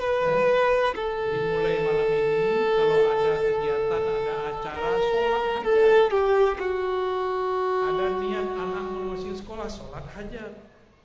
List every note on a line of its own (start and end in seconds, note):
0.00 0.94 B4
0.95 4.70 A4
4.74 5.64 A#4
5.64 6.10 A4
6.10 6.57 G4
6.59 9.40 F#4